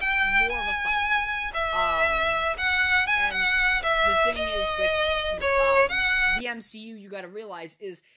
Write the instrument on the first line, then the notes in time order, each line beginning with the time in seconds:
violin
0.00 G5
0.49 G#5
1.53 E5
2.57 F#5
3.07 G#5
3.31 F#5
3.83 E5
4.35 D#5
5.41 C#5
5.89 F#5